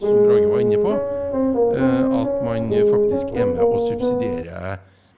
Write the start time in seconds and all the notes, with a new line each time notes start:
0.01 G#3
0.89 C#4
1.32 C4
1.54 A#3
1.79 C4
2.22 C#4
2.69 G#3
3.10 C#4
3.35 B3
3.57 A#3
3.99 B3